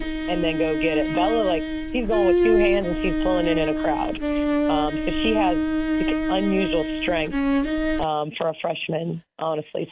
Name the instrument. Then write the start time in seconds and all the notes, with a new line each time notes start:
viola
0.00 D#4
2.11 F4
2.82 D#4
4.20 D4
4.87 D#4
7.31 C#4
7.64 D#4